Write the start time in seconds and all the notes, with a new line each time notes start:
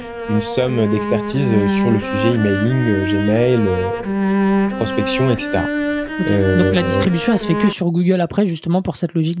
0.00 A#3
0.67 G#3
1.34 G3
2.01 C4
2.35 D4
2.68 D#4
3.36 A#3
4.04 G3
4.70 C4
5.38 D4
6.07 D#4
6.41 D4
6.74 C4
7.08 A#3
7.40 G#3